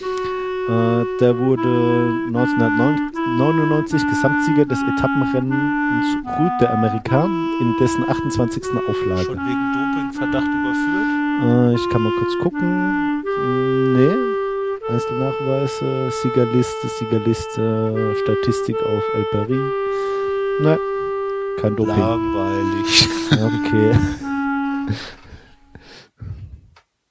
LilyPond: \new Staff \with { instrumentName = "clarinet" } { \time 4/4 \tempo 4 = 77 fis'2 e'4 d'4 | e'4 d'4 cis'4 d'4 | b4 e'2 fis'4 | cis'4 d'2 f'4 |
d'4 g'2 a'4~ | a'2. g'4 | a'4 g'2. | e'2 d'4 cis'4 | }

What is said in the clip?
Äh, der wurde 1999 Gesamtsieger des Etappenrennens Rue de America in dessen 28. Auflage. Schon wegen Dopingverdacht überführt? Äh, ich kann mal kurz gucken. Nee. Einzelnachweise, Siegerliste, Siegerliste, Statistik auf El Paris. Ne, kein Doping. Langweilig. Okay.